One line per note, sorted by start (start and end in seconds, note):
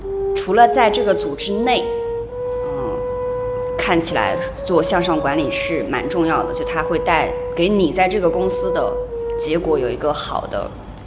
0.00 0.45 G4
0.45 1.36 G#4
1.37 2.27 A#4
2.28 4.08 B4
4.08 4.53 C5
4.55 5.91 C#5
5.92 7.74 B4
7.76 8.20 F#4
8.20 9.08 B4
9.08 9.54 A#4
9.54 9.99 F#4